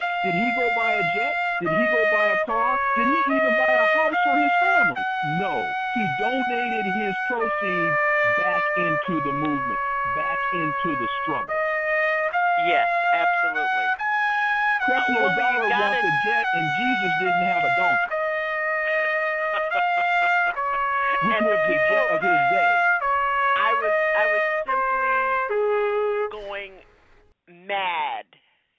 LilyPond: \new Staff \with { instrumentName = "trumpet" } { \time 4/4 \tempo 4 = 73 f''2 dis''4 cis''4 | dis''4 f''4 fis''2~ | fis''4 d''2 cis''4~ | cis''2 dis''4 f''4~ |
f''8 fis''8 gis''4 fis''4 gis''4 | fis''4 f''4 dis''2 | f''4 cis''4 dis''4 f''4 | cis''4 dis''4 c''4 gis'4 | }